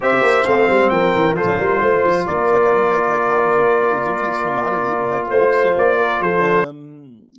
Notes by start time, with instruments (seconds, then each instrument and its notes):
0.00 tuba C4, trombone G4, horn C5, trumpet E5
0.22 tuba A#3
0.45 tuba A3, trombone C4, trumpet F5
0.69 tuba G3
0.89 tuba F3, horn A#4, trumpet G5
1.15 tuba E3
1.33 tuba F3, trombone F4, horn A4, trumpet C5
1.58 tuba G3, horn A#4
1.81 tuba A3, horn C5
2.04 tuba F3
2.26 tuba A#3, horn A#4, trumpet D5
5.29 tuba A3, trumpet C5, horn C5
5.77 tuba A#3, trumpet D5
5.97 horn A#4
6.21 tuba F3, horn A4, trumpet C5